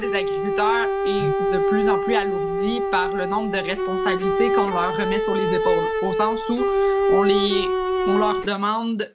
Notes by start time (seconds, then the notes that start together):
0.00 G4
3.75 F#4
4.20 G4
4.69 A4
6.56 G4
7.49 F#4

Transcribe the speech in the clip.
des agriculteurs est de plus en plus alourdie par le nombre de responsabilités qu'on leur remet sur les épaules, au sens où on les on leur demande